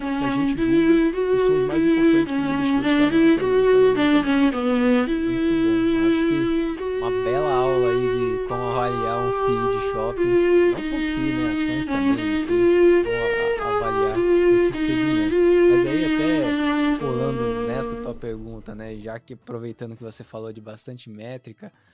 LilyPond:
\new Staff \with { instrumentName = "viola" } { \time 4/4 \tempo 4 = 106 cis'4 e'4 fis'4 e'4 | cis'4 d'8 e'8 fis'4 d'8 cis'8 | b4 e'2. | fis'2. g'4~ |
g'2 f'4 dis'4~ | dis'4 cis'8 dis'8 f'4 ais'4 | gis'8 g'8 f'4 dis'4 f'4 | dis'4 d'4 ais2 | }